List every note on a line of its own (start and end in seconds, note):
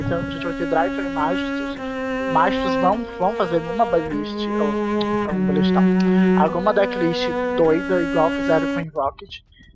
0.00 1.76 C#4
1.76 2.93 C4
2.93 4.11 A#3
4.11 5.29 G#3
5.30 6.47 F#3
6.47 7.64 B3
7.65 8.83 C#4